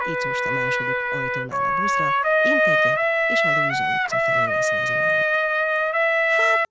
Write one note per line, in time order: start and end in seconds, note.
0.00 1.48 B4
1.51 2.23 C#5
2.23 2.96 D#5
2.96 3.70 E5
3.70 4.07 F#5
4.10 4.47 E5
4.47 5.93 D#5
5.93 6.65 E5